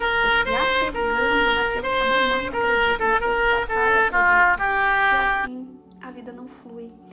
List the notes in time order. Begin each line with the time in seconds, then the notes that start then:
0.00 A#4
0.45 C5
0.93 A#4
1.82 C5
2.53 A#4
2.99 A4
3.20 A#4
3.68 A4
4.11 F4
4.58 G4